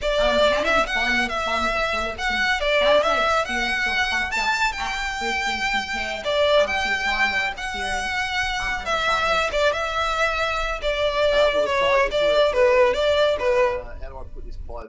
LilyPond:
\new Staff \with { instrumentName = "violin" } { \time 4/4 \tempo 4 = 139 d''4. e''8 fis''4 e''4~ | e''4 fis''4 d''4 e''4 | fis''2 a''4 g''4~ | g''2~ g''8 d''4 g''8~ |
g''4. fis''2~ fis''8~ | fis''8 e''4. d''8 e''4.~ | e''4 d''2 cis''4 | d''4 b'4 d''4 b'4 | }